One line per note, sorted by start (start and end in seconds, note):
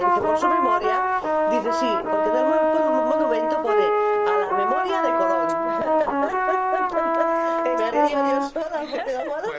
0.00 0.20 F4
0.22 0.41 D#4
0.41 0.81 F4
0.82 1.23 F#4
1.23 1.64 D#4
1.64 2.04 E4
2.04 3.66 D#4
3.66 4.47 G#4
4.49 4.88 F#4
4.88 5.84 E4
5.84 6.05 D#4
6.10 6.30 C#4
6.31 6.91 F#4
6.91 7.92 E4
7.92 8.11 D4
8.11 8.51 C#4